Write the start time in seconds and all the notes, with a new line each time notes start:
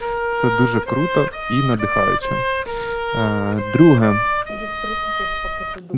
0.00 A#4
0.85 C5
1.32 D#5
1.78 D5
2.21 C5
2.66 A#4
3.57 C5
4.01 D5
4.45 D#5